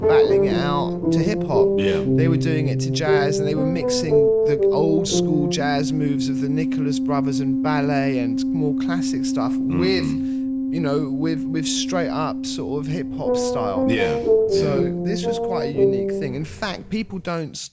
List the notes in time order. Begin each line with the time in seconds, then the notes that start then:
0.01 A3
0.28 G3
0.50 F3
1.02 E3
1.25 F3
1.53 G3
2.04 C3
3.05 G3
3.55 C4
3.80 B3
4.09 A3
4.58 G3
5.11 F3
5.56 C4
13.24 B3
13.73 C4
13.97 A#3
14.25 A3
14.48 G3
14.74 F3
15.23 A#3
15.76 G3